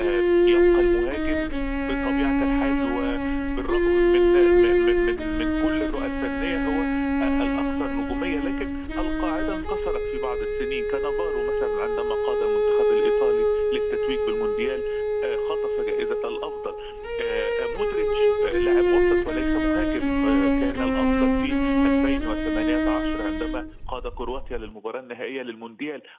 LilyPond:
\new Staff \with { instrumentName = "viola" } { \time 4/4 \tempo 4 = 81 f'4. dis'8 cis'2~ | cis'4 f'2 dis'4 | cis'1 | dis'4 gis'2.~ |
gis'1~ | gis'2. ais'4 | gis'4 f'4 dis'4 cis'4 | c'4 cis'4 dis'2 | }